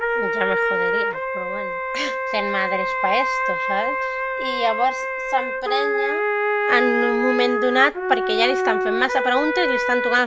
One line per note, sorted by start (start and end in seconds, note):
0.00 1.13 A#4
1.14 5.66 C5
5.66 7.92 G#4
7.95 9.08 F#4
9.08 10.19 B4